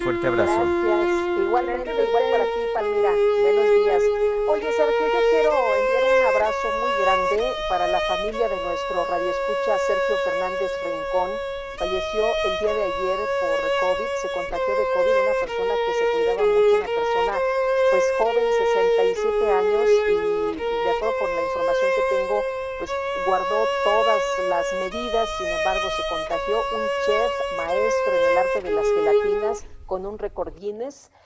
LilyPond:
\new Staff \with { instrumentName = "violin" } { \time 4/4 \tempo 4 = 65 f'2 ais'4 gis'4~ | gis'4 ais'4 c''4 cis''4 | dis''4 cis''2.~ | cis''8. dis''4 cis''2 c''16~ |
c''8. ais'4 gis'8 ais'8 c''4 ais'16~ | ais'8. gis'4. ais'8 c''4~ c''16~ | c''8. cis''2~ cis''16 dis''4~ | dis''8 cis''4. c''4 gis'4 | }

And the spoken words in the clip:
Fuerte abrazo. Gracias. Igualmente, igual para ti, Palmira. Buenos días. Oye, Sergio, yo quiero enviar un abrazo muy grande para la familia de nuestro radioescucha Sergio Fernández Rincón. Falleció el día de ayer por COVID, se contagió de COVID una persona que se cuidaba mucho, una persona pues joven, 67 años y de acuerdo con la información que tengo, pues guardó todas las medidas, sin embargo se contagió un chef maestro en el arte de las gelatinas con un récord Guinness,